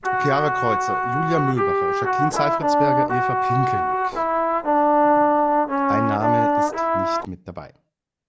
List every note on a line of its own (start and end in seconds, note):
0.04 1.57 F#4
1.57 2.05 G4
2.05 2.31 F#4
2.35 2.61 E4
2.61 3.09 D4
3.09 4.12 F#4
4.15 4.64 E4
4.64 5.68 D4
5.68 6.20 C#4
6.20 6.72 D4
6.72 7.24 E4